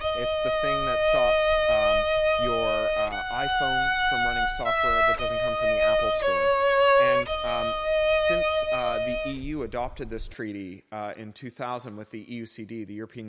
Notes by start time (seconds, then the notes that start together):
0.00 D#5
3.11 F#5
4.65 E5
5.18 D#5
6.22 C#5
7.26 D#5